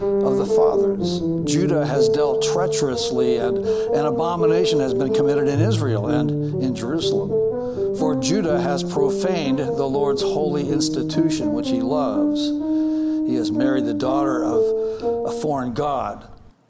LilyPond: \new Staff \with { instrumentName = "tuba" } { \time 4/4 \tempo 4 = 124 g4 a8 g8 f8 e8 d4 | a2 ais8 a8 g8 a8 | ais4 a4 g8 a4 a,8~ | a,8 d4 fis4 g8 a8 b8 |
g8 c'4 f4 g4 c'8 | ais8 gis8 g8 f8 dis4 dis'8 d'8 | c'4 d'4 dis'2 | d'4 dis'4 a4 ais4 | }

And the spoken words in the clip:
of the fathers? Judah has dealt treacherously, and an abomination has been committed in Israel and in Jerusalem. For Judah has profaned the Lord's holy institution, which he loves. He has married the daughter of a foreign God.